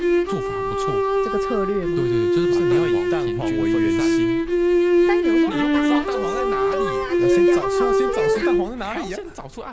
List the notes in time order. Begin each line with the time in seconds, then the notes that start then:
0.00 F4
0.25 G4
1.82 F4
3.41 E4
4.47 F4
5.23 E4
5.52 D4
6.03 G4
7.09 F4
7.61 G4
8.13 A4
8.40 F4